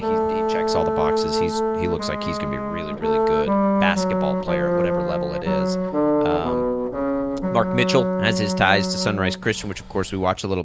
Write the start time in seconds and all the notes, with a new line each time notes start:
0.00 A3
1.98 G#3
3.01 A3
3.45 G3
3.94 F#3
4.45 F3
5.45 F#3
5.91 D3
6.40 B2
6.91 C#3
7.41 F#3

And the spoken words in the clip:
He he checks all the boxes. He's he looks like he's going to be really really good basketball player at whatever level it is. Um, Mark Mitchell has his ties to Sunrise Christian, which of course we watch a little